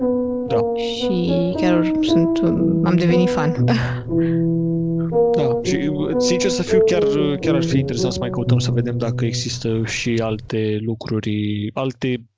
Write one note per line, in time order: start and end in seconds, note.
0.00 0.48 B3
0.48 1.00 A#3
1.00 1.25 B3
1.28 1.53 C#4
1.54 2.06 D#4
2.07 2.56 E4
2.56 3.07 E3
3.08 3.57 B3
3.57 4.08 B2
4.08 5.11 E3
5.11 5.63 A#3
5.65 6.11 F#3
6.11 6.63 B3
6.69 6.91 A3
6.91 7.16 G#3
7.16 7.41 F#3
7.43 7.69 E3
7.71 7.96 C#3
7.97 8.45 F#3
8.45 9.48 B2